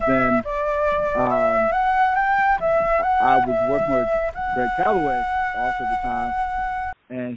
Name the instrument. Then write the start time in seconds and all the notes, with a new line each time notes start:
flute
0.00 E5
0.44 D5
1.29 E5
1.71 F#5
2.15 G5
2.60 E5
3.02 F#5
3.46 E5
4.34 F#5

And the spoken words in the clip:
Then um, I- was working with Greg Calloway also at the time, and